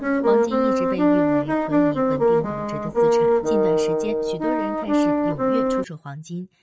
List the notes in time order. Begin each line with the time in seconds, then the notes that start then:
0.00 C#4
0.22 A#3
0.49 C4
0.96 D4
1.46 D#4
1.70 D4
1.94 C4
2.18 A#3
2.42 G#3
2.94 A#3
3.41 D#3
4.38 D#4
4.86 D4
5.37 C4